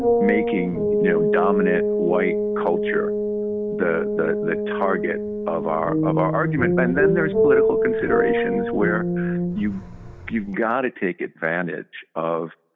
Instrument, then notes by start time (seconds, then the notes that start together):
tuba
0.00 A#3
0.74 G#3
5.84 D#3
6.58 F3
6.97 G3
7.32 A3
8.08 A#3
8.80 F3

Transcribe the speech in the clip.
making, you know, dominant white culture the the the target of our of our argument. And then there's political considerations where you you've got to take advantage of